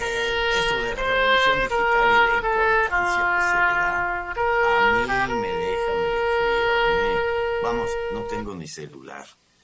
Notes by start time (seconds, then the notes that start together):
0.00 A#4
0.97 C5
1.69 A#4
2.42 A4
2.89 F4
4.35 A#4
5.07 G4
5.28 A#4